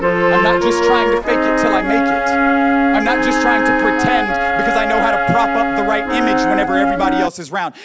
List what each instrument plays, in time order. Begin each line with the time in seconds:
0.00 bassoon F3, clarinet F4, oboe A4, flute C5
0.60 bassoon A#3, oboe A#4, flute C#5
1.22 bassoon C4, clarinet D#4, oboe G#4, flute D#5
1.81 bassoon C#4, clarinet C#4, flute F5
3.03 bassoon C4, clarinet D#4, flute G#5
3.95 flute F#5
4.25 bassoon C#4, clarinet C#4, flute F5
6.05 bassoon C4, clarinet D#4, flute F#5
6.67 bassoon C#4, clarinet C#4, flute F5
6.97 clarinet D#4, flute F#5